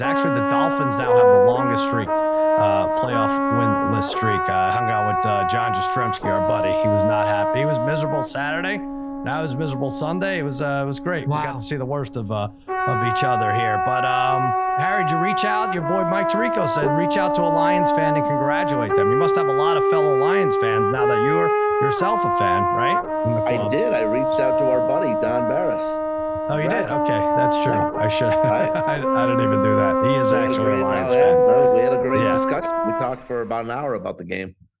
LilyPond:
\new Staff \with { instrumentName = "trombone" } { \time 4/4 \tempo 4 = 58 cis'4 b8 cis'8 dis'4 cis'4 | fis'2 dis'2 | cis'1~ | cis'16 fis'2. e'8.~ |
e'16 d'2 g'4.~ g'16~ | g'16 gis'4 f'4 dis'4.~ dis'16~ | dis'2 d'4 dis'4 | c'2 b4 c'8 e'8 | }